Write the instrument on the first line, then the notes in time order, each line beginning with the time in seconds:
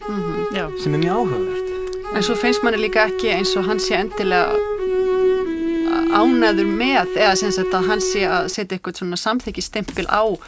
viola
0.01 G#4
0.67 F#4
2.04 G#4
2.72 F#4
4.10 G#4
4.78 F#4
5.45 E4
6.81 F#4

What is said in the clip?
Mm -hmm. sem er mjög áhugavert En svo finnst manni líka ekki eins og hann sé endilega ánæður með eða sem sagt að hann sé að setja eitthvað svona samþykkistimpil á